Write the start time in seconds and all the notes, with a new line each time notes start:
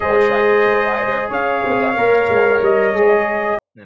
0.00 G#3 G#4 C5 D#5
1.29 C#4 C#5 F5
1.63 C4
1.96 A#3 A#4
2.28 G#3
2.61 G3 D#5
2.92 G#3 G#4